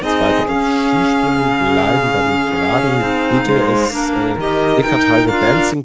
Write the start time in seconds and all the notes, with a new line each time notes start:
0.00 C4 D#4 G#4 D#5
0.47 C#4 F5
1.36 C#3
2.56 C#4
2.99 C4 D#4
3.45 G#3 C5
3.90 A#3 D4 A#4
4.37 D#3 G4 D#5
4.81 D#4 G5
5.27 D4 F4 F5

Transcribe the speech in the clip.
uns weiter auf Skispringen, bleiben bei den Fragen BTS, äh, Ekatyro Dancing